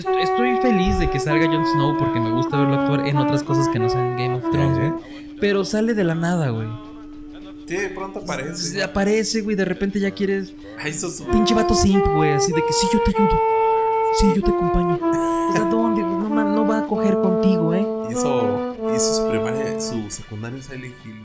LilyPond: \new Staff \with { instrumentName = "saxophone" } { \time 4/4 \tempo 4 = 96 fis'2 e'2 | cis'4 d'8 e'8 fis'4 e'4 | d'1~ | d'1~ |
d'2 f'4 g'4 | ais'4 a'2 f'4 | e'2 d'4 a4~ | a4 b4 a2 | }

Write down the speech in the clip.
Estoy feliz de que salga Jon Snow porque me gusta verlo actuar en otras cosas que no sean Game of Thrones, Eh. güey. Pero sale de la nada, güey. Sí, pronto aparece. Aparece, güey, de repente ya quieres. Ay, eso es- Pinche vato simp, güey, así de que sí, yo te ayudo. Sí, yo te acompaño. O sea, ¿dónde? Pues no, no va a coger contigo, ¿eh? hizo, hizo su primaria, su secundaria en Silent Hill.